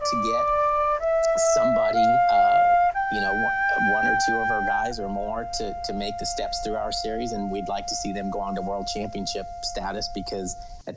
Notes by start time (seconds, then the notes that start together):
0.00 D5
0.99 E5
1.94 F5
2.94 G5
4.90 F5